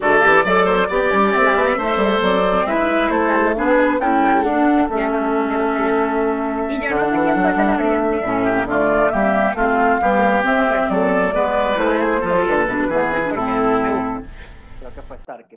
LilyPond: <<
  \new Staff \with { instrumentName = "flute" } { \time 4/4 \tempo 4 = 135 d''2. e''4~ | e''4 d''4 e''4 c''4 | b'4 g''4 fis''4 e''4~ | e''2.~ e''8 fis''8~ |
fis''4. e''2 d''8~ | d''8 e''4 f''2 e''8~ | e''8 d''2 c''4. | b'2 a'2 | }
  \new Staff \with { instrumentName = "oboe" } { \time 4/4 a'4 d''8 c''8 d''2 | c''2 b'4 a'4 | gis'4 a'2.~ | a'1~ |
a'2. g'8 f'8~ | f'8 g'4 f'4 g'4.~ | g'8 a'4 b'4. gis'8 a'8~ | a'4 gis'4 e'2 | }
  \new Staff \with { instrumentName = "clarinet" } { \time 4/4 fis'8 g'8 a'4 g'2 | a'2 e'2 | d'4 e'4 d'4 cis'4~ | cis'2.~ cis'8 d'8~ |
d'2~ d'8 cis'4 a8~ | a8 ais4 c'4 g4 c'8~ | c'4. b4 e'4 f'8~ | f'8 d'8 b8 e'16 d'16 c'2 | }
  \new Staff \with { instrumentName = "bassoon" } { \time 4/4 d8 e8 fis4 b8 g8 c'8 b8 | a8 g8 fis4 gis4 a4 | b4 cis'4 d'4 a4~ | a2.~ a8 d8 |
e8 fis8 g8 a4 a,4 d8~ | d8 g4 a4 b4 c'8~ | c'8 fis4 gis4 a4 f8 | d8 b,8 e4 a,2 | }
>>